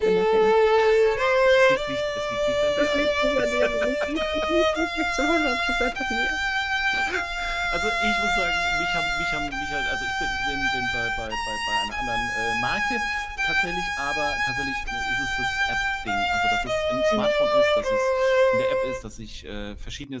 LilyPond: \new Staff \with { instrumentName = "violin" } { \time 4/4 \tempo 4 = 101 a'2 c''4 d''4~ | d''2. dis''4 | f''2 g''2 | f''1 |
g''2. ais''4 | gis''2~ gis''8 g''8 gis''4~ | gis''4 g''2 f''4 | dis''4 d''4 c''2 | }